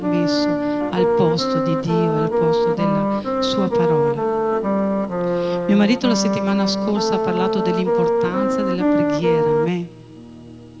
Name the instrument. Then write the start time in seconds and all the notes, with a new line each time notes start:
bassoon
0.00 D4
0.95 A#3
1.36 C4
1.87 A3
2.30 A#3
2.76 G3
3.23 C4
3.69 A#3
4.15 A3
4.62 G3
5.09 F3
6.01 G3
6.94 A3
7.84 A#3
8.31 C4
8.78 D4
9.21 A#3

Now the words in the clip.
messo al posto di Dio e al posto della sua parola. Mio marito la settimana scorsa ha parlato dell'importanza della preghiera, a me.